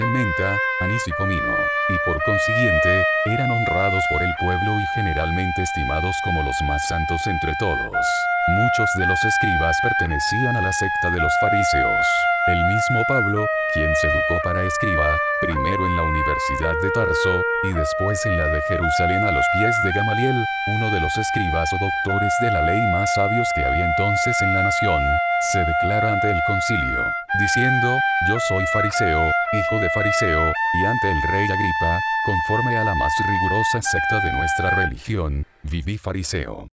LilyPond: \new Staff \with { instrumentName = "trumpet" } { \time 4/4 \tempo 4 = 55 c''4 d''4 dis''4 f''4 | g''2.~ g''16 f''8.~ | f''16 g''4 gis''4 f''4.~ f''16~ | f''16 dis''4 d''4 c''4 ais'8.~ |
ais'16 dis''4 f''4 g''4.~ g''16~ | g''16 f''2.~ f''8.~ | f''4 g''4 e''8 f''8 e''4 | a''2. g''4 | }